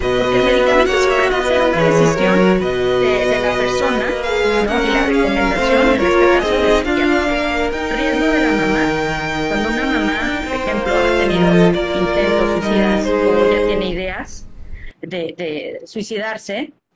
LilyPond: <<
  \new Staff \with { instrumentName = "violin" } { \time 4/4 \tempo 4 = 138 dis''4. e''8 fis''8 e''8 dis''4 | cis''2 dis''2~ | dis''4.~ dis''16 f''4 fis''4 f''16~ | f''4.~ f''16 cis''4 dis''4 f''16~ |
f''4.~ f''16 g''2~ g''16~ | g''1~ | g''4 f''4 dis''4 d''4~ | d''4 dis''4 c''2 | }
  \new Staff \with { instrumentName = "violin" } { \time 4/4 b'2 cis''4 b'4~ | b'4 ais'4 b'2~ | b'2~ b'8. ais'4 gis'16~ | gis'16 ais'8 c''4 ais'4 gis'4 f'16~ |
f'8. ais'2.~ ais'16~ | ais'1 | c''2 ais'8 a'8 ais'4~ | ais'2 gis'2 | }
  \new Staff \with { instrumentName = "viola" } { \time 4/4 fis'1 | gis'4 fis'2.~ | fis'4.~ fis'16 gis'4 cis'4~ cis'16~ | cis'8. c'4 f'4 dis'4 d'16~ |
d'4.~ d'16 dis'2~ dis'16~ | dis'1~ | dis'4 f'2.~ | f'4 dis'2. | }
  \new Staff \with { instrumentName = "cello" } { \time 4/4 b,4 b4 ais4 b4 | e4 fis4 b,2~ | b,8. b8 ais4 gis8 ais8 c'8 cis'16~ | cis'8. a4 ais4 c'4 d'16~ |
d'8. ais4 dis'2 dis16~ | dis2 dis'4. d'8 | c'8 ais8 a4 f4 ais4 | gis4 g4 gis2 | }
>>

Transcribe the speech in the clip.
porque el medicamento siempre va a ser una decisión de, de la persona ¿no? Y la recomendación, en este caso, del psiquiatra. Riesgo de la mamá, cuando una mamá, por ejemplo, ha tenido intentos suicidas o ya tiene ideas de, suicidarse,